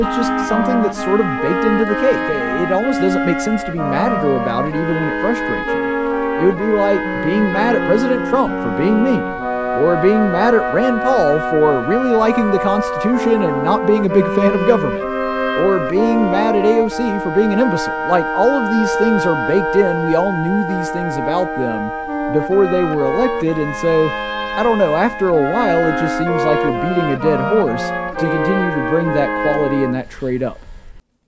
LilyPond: <<
  \new Staff \with { instrumentName = "flute" } { \time 4/4 \tempo 4 = 64 gis'4 dis''2 f''4 | dis''8 cis''8 b'4 cis''4 b'4~ | b'4 ais'4 dis''2~ | dis''4 d''4 c''4 d''4 |
dis''4 f''4 g''2~ | g''1~ | g''4 gis''2 f''4~ | f''4 dis''8 cis''8 c''8 cis''8 c''4 | }
  \new Staff \with { instrumentName = "oboe" } { \time 4/4 dis'4 gis'2. | ais'4 gis'4. g'8 gis'4~ | gis'4 fis'2.~ | fis'2. b'4 |
c''4 ais'2.~ | ais'1 | dis''8 cis''8 c''2 gis'4 | cis''8 c''8 ais'8 gis'8 g'4 gis'4 | }
  \new Staff \with { instrumentName = "clarinet" } { \time 4/4 c'8 ais8 c'8 cis'8 dis'8 c'8 cis'4 | ais4 dis'4 cis'4 dis'4 | cis'2 b2~ | b2 c'4 g'4~ |
g'4 f'4 dis'2~ | dis'1~ | dis'2. cis'8 dis'8 | f'4 ais4 dis'2 | }
  \new Staff \with { instrumentName = "bassoon" } { \time 4/4 gis8 g8 gis8 ais8 c'8 gis8 cis'4 | g4 gis4 ais4 gis8 fis8 | f4 fis4 b,2~ | b,4 b4 a4 g4 |
c'4 d'4 dis'2 | dis2 dis'4. d'8 | c'8 ais8 gis2 cis'8 c'8 | ais8 gis8 g8 f8 dis4 gis4 | }
>>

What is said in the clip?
it's just something that's sort of baked into the cake. It almost doesn't make sense to be mad at her about it, even when it frustrates you. It would be like being mad at President Trump for being mean, or being mad at Rand Paul for really liking the Constitution and not being a big fan of government, or being mad at AOC for being an imbecile. Like, all of these things are baked in. We all knew these things about them before they were elected. And so, I don't know, after a while, it just seems like you're beating a dead horse to continue to bring that quality and that trade up.